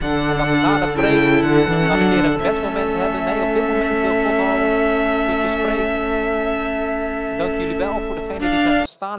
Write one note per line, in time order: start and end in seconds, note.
0.01 0.95 D3
0.01 0.96 D4
0.01 8.86 A4
0.01 0.97 F#5
0.95 1.43 C#3
0.95 1.68 E4
0.95 1.42 G5
1.42 1.67 D3
1.42 2.38 F#5
1.67 1.91 E3
1.67 1.80 D4
1.80 1.91 C#4
1.91 2.15 F#3
1.91 2.39 D4
2.15 2.39 D3
2.39 8.40 A3
2.39 8.39 C#4
2.39 8.39 E5
8.39 8.86 D4
8.39 8.86 F5